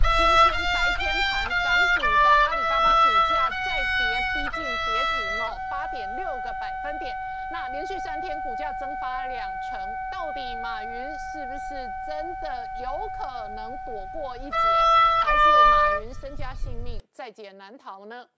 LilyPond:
\new Staff \with { instrumentName = "oboe" } { \time 4/4 \tempo 4 = 120 e''4 f''4 g''4 f''4 | d''4 e''2 fis''4~ | fis''4 e''2 fis''4~ | fis''1~ |
fis''1~ | fis''1~ | fis''1~ | fis''4 e''4. d''4. | }